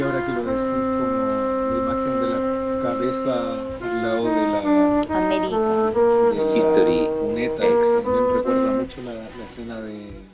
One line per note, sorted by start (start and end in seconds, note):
0.00 0.42 F4
0.44 3.80 C4
3.80 4.22 F4
4.23 4.63 D#4
4.63 5.05 D4
5.08 5.50 D#4
5.50 5.92 A3
5.93 6.34 A#3
6.34 7.60 D#3
7.60 8.02 A#3
8.03 8.43 B3
8.43 8.85 C4